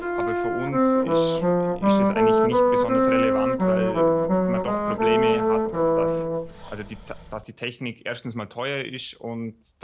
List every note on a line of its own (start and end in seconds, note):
0.00 0.71 F4
0.71 1.05 C4
1.05 1.40 E3
1.40 1.76 F3
1.81 2.13 G3
2.13 2.49 A3
2.50 2.86 B3
2.87 3.58 C4
3.58 3.93 F#3
3.93 4.28 E3
4.28 4.63 F#3
4.65 4.97 G#3
4.97 5.68 A3
5.72 6.44 E3